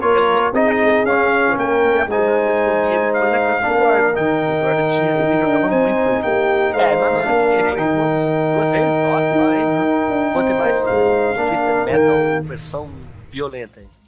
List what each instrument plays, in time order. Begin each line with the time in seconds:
0.00 tuba A#3, trombone F4, horn A#4, trumpet C#5
0.52 tuba C4, trombone D#4, horn G#4, trumpet D#5
1.03 tuba C#4, trombone C#4, trumpet F5
1.54 tuba A#3, horn A#4, trumpet G5
2.06 tuba G#3, trombone D#4, horn C5, trumpet G#5
3.13 trumpet F5
3.61 tuba A#3, trombone D4, horn A#4
4.14 tuba D#3, trombone D#4, trumpet G5
5.18 tuba D#4
5.44 tuba D4
5.69 tuba C4, horn C5, trumpet G#5
6.22 tuba A#3, horn G4, trumpet G5
6.73 tuba G#3, horn C5, trumpet F5
7.23 tuba A#3, trombone D4, horn A#4
7.76 tuba D#3, trombone D#4, trumpet G5
9.31 tuba D#4
10.09 tuba D4
10.33 tuba C4, horn C5
10.63 tuba A#3
10.85 tuba G#3, trumpet F5
11.36 tuba A#3, trombone D4, horn A#4
11.89 tuba D#3, trombone A#3, trumpet G5